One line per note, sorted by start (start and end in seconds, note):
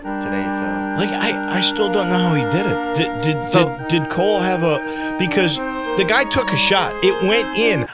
0.00 1.75 G3
0.00 3.79 D4
0.00 5.54 A#4
0.00 1.75 G5
1.75 3.79 A#3
1.75 3.77 F5
3.77 4.08 D#4
3.77 6.71 D#4
3.77 6.10 G5
4.10 4.96 D#3
4.96 5.24 D#4
5.24 5.53 D4
5.53 5.82 C4
5.53 6.12 C5
5.84 6.13 A#3
6.14 6.43 G#3
6.14 6.73 C#5
6.14 6.85 A#5
6.43 6.72 G3
6.72 7.00 G#3
6.72 7.29 G#4
6.72 7.86 C5
6.85 7.86 G#5
7.00 7.26 A#3
7.26 7.56 C4
7.26 7.57 D#4
7.57 7.86 D4
7.57 7.86 F4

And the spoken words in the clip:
today. So Like I, I still don't know how he did it. Did did So- did, did Cole have a because the guy took a shot. It went in.